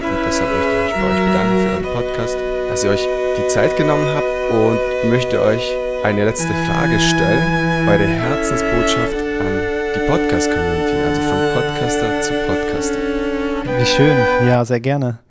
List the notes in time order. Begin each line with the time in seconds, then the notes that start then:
0.00 C#4 E4 B4 E5
0.46 G#4
0.89 F#3 F#4 A#4
1.83 B3 B4 D#5
6.37 E3 E4 G#5
8.18 C#4 A4 E5
9.11 D4 F#5
10.92 D3
11.84 D4
12.75 C#4
13.65 B3 B4 G5